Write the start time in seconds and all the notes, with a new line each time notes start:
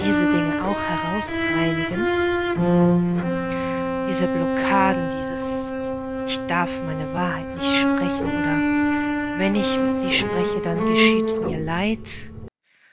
0.00 D4
0.66 D#4
1.28 E4
1.92 F4
2.56 F3
3.21 C4
7.57 C#4
8.25 D4
9.54 C4
10.19 G#3
10.79 A3